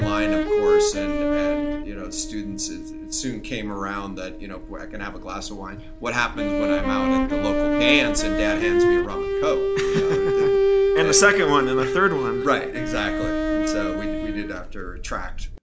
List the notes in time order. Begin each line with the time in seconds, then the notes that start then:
0.00 D#4
0.45 G#4
0.93 D4
1.83 D#4
6.36 D4
6.82 C4
7.29 D4
8.17 D#4
8.60 F4
9.10 G4
12.73 D#4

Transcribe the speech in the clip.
line, of course, and and you know students it, it soon came around that you know if I can have a glass of wine. What happens when I'm out at the local dance and Dad hands me a rum and coke? You know, and, and the second one and the third one, right? Exactly. And so we we did have to retract